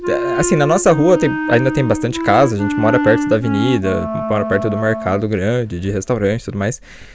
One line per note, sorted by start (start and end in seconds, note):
0.00 0.85 F4
0.85 2.10 D#4
2.10 2.52 E4
2.55 3.38 D4
3.38 3.80 C#4
3.80 5.28 A3